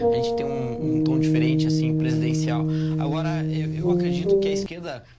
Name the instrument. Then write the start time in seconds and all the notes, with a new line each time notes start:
tuba
0.00 A#3
0.79 D#3
3.83 F3
4.24 G3